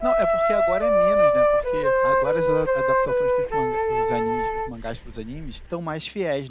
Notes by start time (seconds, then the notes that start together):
0.00 E5
0.80 D5
1.63 B4
1.83 C5
2.23 B4
2.66 C5
3.06 B4
3.50 A4